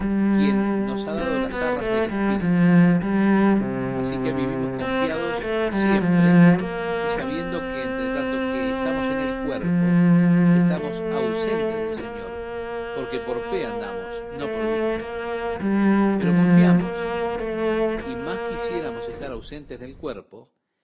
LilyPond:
\new Staff \with { instrumentName = "cello" } { \time 4/4 \tempo 4 = 100 g2 c'8 b8 a8 g8 | f4 g4 c2 | c'8 ais8 a8 g8 f4 ais4 | c'1 |
f2 a2 | ais1 | a4 ais4 g4 f4 | ais4 a4 ais2 | }